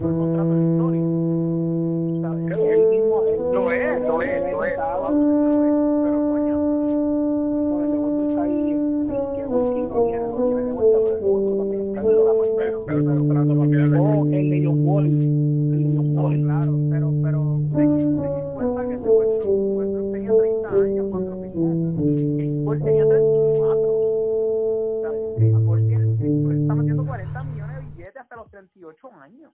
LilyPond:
\new Staff \with { instrumentName = "tuba" } { \time 4/4 \tempo 4 = 71 e2. a4 | b4 cis'4 d'2~ | d'2~ d'8. cis'8 b8 ais16~ | ais16 b8 a8 g4 a4 d8.~ |
d1~ | d4 d'8 cis'8 b8 a8 g4 | a8 g8 fis8 e8 d4 a4~ | a2 a,4 d4 | }